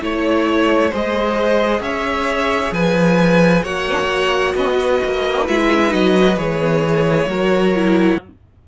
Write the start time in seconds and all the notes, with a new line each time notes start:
0.00 A3 E4 C#5
0.89 G#3 G#4 C5 D#5
1.80 C#4 C#5 E5
2.71 F3 B4 G#5
3.63 A#3 F#4 C#5 F#5
4.54 B3 B4 D#5
5.04 A#3
5.47 G#3 E4 E5
5.91 F#3 F#4 D#5
6.37 E3 G#4 C#5
7.26 F#3 F#4 A#4
7.75 E4